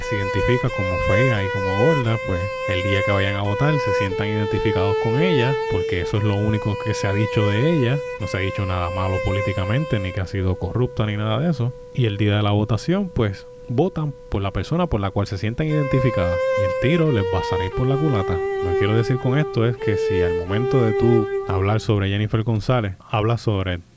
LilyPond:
\new Staff \with { instrumentName = "violin" } { \time 4/4 \tempo 4 = 88 b'4 c''4 b'4 c''4~ | c''4 b'4 a'2~ | a'4 b'2. | c''2. b'4~ |
b'1~ | b'2. c''4~ | c''4 ais'4 g'2~ | g'4 a'4 g'2 | }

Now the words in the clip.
se identifica como fea y como gorda, pues el día que vayan a votar se sientan identificados con ella, porque eso es lo único que se ha dicho de ella, no se ha dicho nada malo políticamente, ni que ha sido corrupta, ni nada de eso. Y el día de la votación, pues votan por la persona por la cual se sientan identificadas y el tiro les va a salir por la culata. Lo que quiero decir con esto es que si al momento de tú hablar sobre Jennifer González, hablas sobre